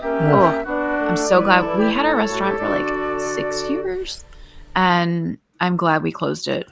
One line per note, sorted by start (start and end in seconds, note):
0.00 0.65 A#3
0.00 0.64 C#4
0.00 0.63 G4
0.00 0.65 E5
0.63 0.97 B3
0.63 1.29 D4
0.63 1.28 F#4
0.63 1.93 D5
0.99 1.31 A3
1.29 1.62 G3
1.29 2.26 E4
1.29 1.61 B4
1.61 1.94 E3
1.61 1.77 A4
1.78 1.93 G4
1.93 2.26 A3
1.93 3.87 A4
1.93 2.57 C#5
2.27 2.59 A2
2.27 2.42 F#4
2.42 2.58 G4
2.57 3.88 D3
2.57 3.90 F#4
2.57 3.86 D5